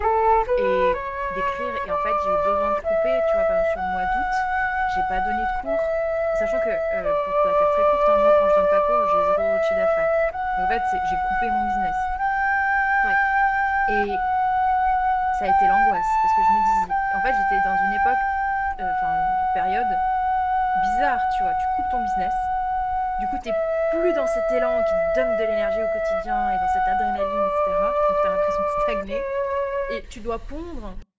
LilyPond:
\new Staff \with { instrumentName = "flute" } { \time 4/4 \tempo 4 = 64 a'8 b'8 cis''4 d''4 e''4 | fis''2 e''4. d''8~ | d''2 e''4 fis''4~ | fis''4 g''2 fis''4~ |
fis''8 g''8 a''4 g''2 | fis''1~ | fis''4 e''2. | fis''4 d''2 cis''4 | }